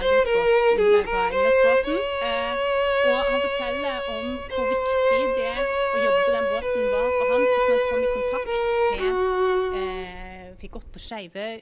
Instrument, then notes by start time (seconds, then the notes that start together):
violin
0.00 C5
0.25 A#4
0.77 G#4
1.05 A#4
1.31 C5
1.83 C#5
4.50 C5
5.55 C#5
6.61 B4
8.45 A#4
8.98 F#4